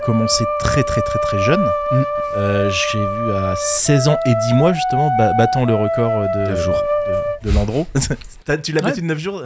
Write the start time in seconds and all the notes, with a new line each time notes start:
0.00 D5
3.84 E5
4.71 F#5
5.63 E5
6.50 D5